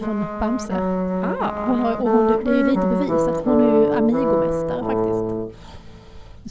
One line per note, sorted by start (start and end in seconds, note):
0.00 0.68 G#3
0.68 1.37 F#3
1.38 2.03 G#3
2.03 2.37 A3
2.44 2.74 C#4
2.74 3.07 F#3
3.07 3.41 E3
3.44 4.10 D3
4.10 4.79 E3
4.79 5.48 A2